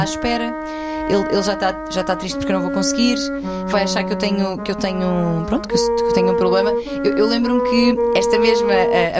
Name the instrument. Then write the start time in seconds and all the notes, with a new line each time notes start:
bassoon
0.00 D#4
2.28 C#4
3.42 F#3
4.55 G#3
5.69 A#3
6.84 C#4
7.40 B3
7.95 A#3